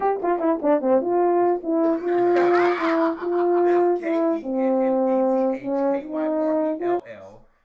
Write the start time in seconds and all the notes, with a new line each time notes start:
0.00 G4
0.22 F4
0.39 E4
0.62 D4
0.81 C4
1.01 F4
1.63 E4
2.01 F4
2.77 E4
3.21 F4
4.01 E4
4.43 C4
5.61 C#4
6.01 D#4
6.79 F4